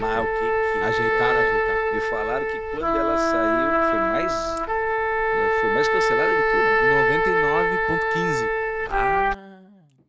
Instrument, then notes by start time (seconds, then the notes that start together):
oboe
0.00 A4
2.80 E4
4.67 A4
8.90 G4